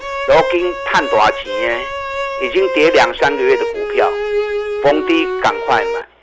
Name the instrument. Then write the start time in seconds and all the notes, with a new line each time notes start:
violin
0.00 C#5
0.29 C5
0.58 C#5
1.45 C5
1.69 C#5
2.56 C5
3.17 A#4
3.74 G#4
4.89 F#4
5.46 A#4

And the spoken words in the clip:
然后跟赚大钱的，已经跌两三个月的股票，逢低赶快买。